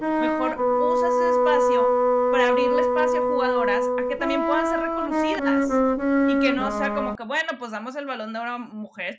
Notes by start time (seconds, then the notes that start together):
0.00 D#4
0.56 B3
4.19 E4
5.09 D#4
5.38 C#4
5.68 C4
5.96 C#4
6.58 G#3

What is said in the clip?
mejor usas ese espacio para abrirle espacio a jugadoras a que también puedan ser reconocidas y que no sea como que, bueno, pues damos el balón de oro a mujeres